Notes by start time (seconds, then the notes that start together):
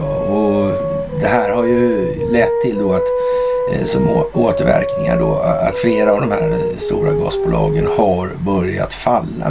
0.00 C#5
1.09 B4
2.17 A#4
2.71 B4
3.77 A#4
4.32 C#5
5.68 B4
6.23 A#4
6.77 G#4
7.29 G4
7.57 G#4